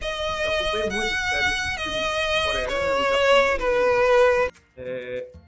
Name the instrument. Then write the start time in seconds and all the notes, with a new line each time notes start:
violin
0.01 D#5
0.90 F#5
1.77 D#5
2.68 C#5
3.58 B4